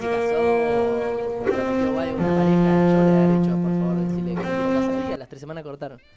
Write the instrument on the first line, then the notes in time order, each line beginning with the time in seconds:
double bass
0.00 A#3
1.49 C4
2.18 F3
4.43 C4